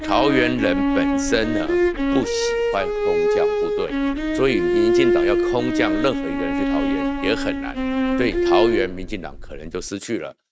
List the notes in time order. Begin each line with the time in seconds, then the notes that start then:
0.00 D#4
0.56 C#4
1.42 D#4
1.67 F4
1.95 C#4
2.23 A#4
2.77 G#4
3.89 C#4
4.16 D#4
4.46 F4
5.57 D#4
6.10 C#4
7.74 C4
8.32 F4